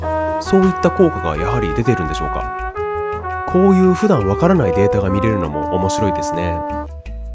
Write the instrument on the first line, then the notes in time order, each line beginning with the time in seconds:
trombone
0.02 D#4
0.45 F#4
1.35 G#4
1.84 F#4
2.74 G#4
3.22 F#4
4.12 G4
4.60 B3
5.04 C4
5.50 D4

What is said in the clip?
そういった効果がやはり出てるんでしょうか？こういう普段わからないデータが見れるのも面白いですね。